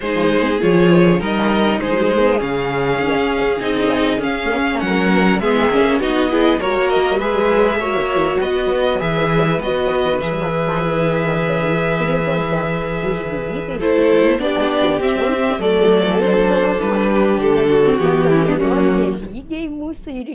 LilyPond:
<<
  \new Staff \with { instrumentName = "violin" } { \time 4/4 \tempo 4 = 100 c''4 cis''4 dis''4 c''4 | f''2 dis''4 f''4 | fis''4 e''4 dis''4 cis''8 dis''8 | e''2 dis''4 e''4 |
dis''4 e''2.~ | e''2. c''4 | d''4 e''4 d''4 c''4 | b'4 a'4 g'4 fis'4 | }
  \new Staff \with { instrumentName = "violin" } { \time 4/4 gis'2 ais'4 gis'4~ | gis'1 | ais'4 gis'4 fis'8 gis'8 ais'4 | b'4 cis''4 b'2~ |
b'1~ | b'2. a'4 | g'2 a'2~ | a'8 g'4 fis'4 e'16 d'16 cis'4 | }
  \new Staff \with { instrumentName = "viola" } { \time 4/4 dis'4 f'4 dis'2 | cis'2 dis'4 cis'4~ | cis'4 b8 cis'8 dis'8 e'8 fis'4 | gis'4 fis'2 gis'4 |
fis'4 gis'2.~ | gis'2. e'4 | d'4 c'4 a4 d'4~ | d'4.~ d'16 c'16 b8 cis'16 b16 ais4 | }
  \new Staff \with { instrumentName = "cello" } { \time 4/4 gis4 f4 g4 gis4 | cis4 cis'4 c'4 cis'4 | fis4 gis8 ais8 b4 ais4 | gis4 ais4 b4 e4 |
b4 e2.~ | e2. a4 | b4 c'4 fis2 | g4 d4 e4 fis4 | }
>>